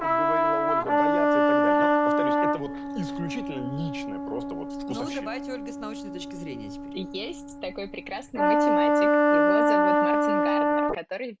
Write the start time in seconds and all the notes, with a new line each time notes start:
0.00 E4
0.86 D4
2.57 C#4
8.36 D4